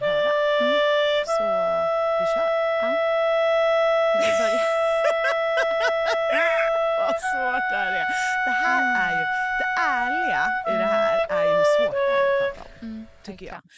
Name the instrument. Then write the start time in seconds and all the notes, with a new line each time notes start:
clarinet
0.00 D5
1.26 E5
7.21 F#5
10.63 E5
11.28 D5
11.91 C#5